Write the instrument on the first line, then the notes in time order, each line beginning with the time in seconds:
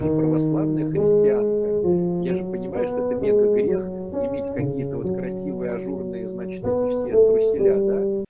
tuba
0.00 D#3
0.95 G#3
1.83 F3
2.28 F#3
2.75 B3
3.21 G#3
3.66 F#3
4.12 C#4
4.58 C#3
5.03 F#3
6.63 B3
7.11 A3
7.58 G3